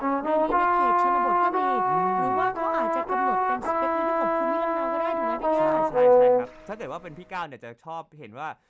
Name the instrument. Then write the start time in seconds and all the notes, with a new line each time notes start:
trombone
0.00 C#4
0.23 D#4
0.51 F4
1.52 F#4
2.55 E4
3.08 F#4
3.65 E4
5.41 D#4
5.92 B3